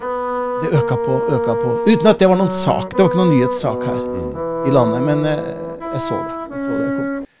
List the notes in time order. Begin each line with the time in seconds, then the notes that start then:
0.00 B3
0.72 A#3
2.18 F#3
2.91 B3
3.60 B2
4.32 E3
5.79 E4
6.49 C#4